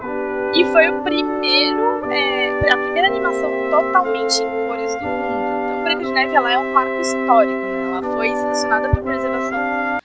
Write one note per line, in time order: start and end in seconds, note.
0.00 0.51 B3
0.00 3.03 D4
0.00 1.03 G4
0.00 1.00 B4
0.54 1.02 C4
1.02 2.02 D4
1.02 2.00 F#4
1.02 2.02 A4
2.00 3.04 B3
2.00 4.00 G4
2.00 3.02 D5
3.02 4.03 A#3
3.02 5.01 C4
3.02 4.02 E5
4.02 5.03 A3
4.02 5.01 A4
4.02 6.02 F5
5.01 6.01 B3
5.01 6.01 D4
5.01 9.99 G4
6.01 8.01 C4
6.01 8.02 E5
8.01 9.01 B3
8.01 9.01 D4
8.01 9.02 D5
9.01 9.51 C4
9.01 9.99 C4
9.01 9.51 E5
9.51 9.99 D4
9.51 9.99 F5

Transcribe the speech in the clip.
E foi o primeiro, é, a primeira animação totalmente em cores do mundo. Então, Branca de Neve ela é um marco histórico, né? Ela foi selecionada para preservação,